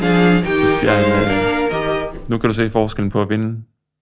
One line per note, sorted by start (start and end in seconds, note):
0.00 0.43 F3
0.00 0.42 D4
0.00 0.43 G#4
0.00 0.43 F5
0.42 0.87 D#3
0.42 1.26 D#4
0.42 0.84 G4
0.42 0.86 G5
0.84 1.28 G#3
0.84 1.26 C5
0.84 1.69 F5
1.26 1.70 A#3
1.26 1.69 D4
1.26 2.12 A#4
1.69 2.13 D#3
1.69 2.14 G4
1.69 2.11 D#5